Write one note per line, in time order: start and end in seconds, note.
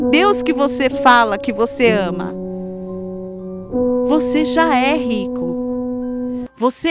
0.00 0.90 B3
0.90 1.82 C#4
1.85 3.70 F#3
3.72 6.47 B3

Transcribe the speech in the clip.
Deus que você fala que você ama? Você já é rico. Você